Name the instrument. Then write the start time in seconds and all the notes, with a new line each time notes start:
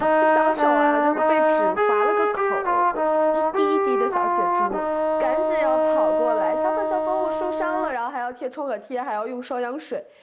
trombone
0.00 D#4
0.57 D4
1.17 D#4
1.76 G#4
2.36 G4
2.65 F4
2.95 D#4
3.53 G4
4.11 F4
4.72 D#4